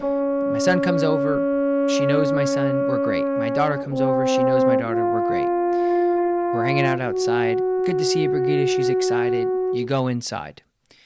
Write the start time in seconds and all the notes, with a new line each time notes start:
0.00 C#4
3.90 C4
4.83 F4
7.02 F#4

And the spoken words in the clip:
My son comes over, she knows my son, we're great. My daughter comes over, she knows my daughter, we're great. We're hanging out outside. Good to see you, Brigida. She's excited. You go inside.